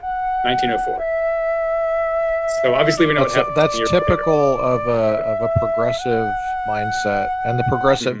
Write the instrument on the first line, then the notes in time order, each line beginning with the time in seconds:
flute
0.00 F#5
0.98 E5
2.96 D5
4.99 E5
5.98 F#5